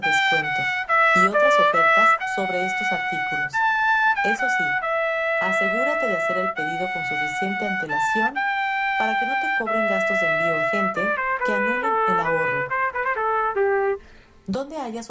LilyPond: \new Staff \with { instrumentName = "trumpet" } { \time 4/4 \tempo 4 = 137 g''4 fis''4 e''4 d''4 | e''4 fis''2. | a''4. g''8 fis''4 e''4~ | e''2. fis''4~ |
fis''2 a''4 g''4~ | g''2 e''2~ | e''4 d''8 c''8 b'4 a'4 | b'4 c''8 b'16 c''16 a'4 g'4 | }